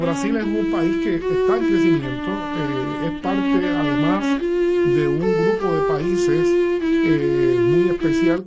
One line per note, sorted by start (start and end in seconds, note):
0.00 0.39 C#4
0.42 1.21 E4
1.21 1.59 F#4
1.59 1.99 E4
2.01 3.21 D4
3.23 3.60 C#4
3.60 4.18 D4
4.18 4.38 C#4
4.39 5.19 F4
5.22 5.59 A4
5.59 5.99 G4
6.01 6.81 F4
6.81 7.19 E4
7.19 7.99 F4
8.00 8.38 E4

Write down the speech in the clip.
Brasil es un país que está en crecimiento, es parte además de un grupo de países muy especial